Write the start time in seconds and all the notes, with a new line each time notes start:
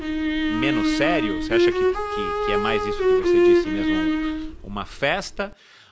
0.00 D#4
1.50 F4
1.71 F#4
1.94 G#4
2.99 F#4
3.23 F4
3.64 D#4